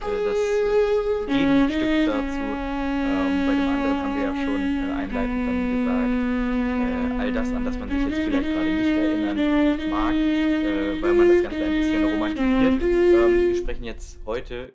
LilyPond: \new Staff \with { instrumentName = "viola" } { \time 4/4 \tempo 4 = 141 gis'2. cis'4 | dis'4 cis'2.~ | cis'1 | b1~ |
b2~ b8 cis'8 dis'8 cis'16 dis'16~ | dis'2 d'4 dis'4~ | dis'2 f'4 dis'4~ | dis'4 c'4 f'2 | }